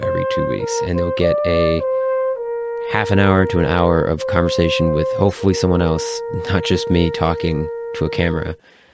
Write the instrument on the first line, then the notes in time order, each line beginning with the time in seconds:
horn
0.00 C5
0.59 A#4
0.92 C5
1.20 D5
1.79 C5
2.36 A#4
4.17 C5
5.37 A#4